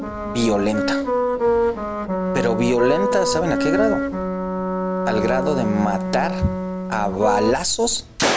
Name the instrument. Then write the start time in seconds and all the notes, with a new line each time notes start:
bassoon
0.00 G#3
0.71 C#4
1.04 B3
1.38 A#3
1.75 G#3
2.06 F#3
2.75 B3
3.42 C#4
4.11 F#3
7.19 B3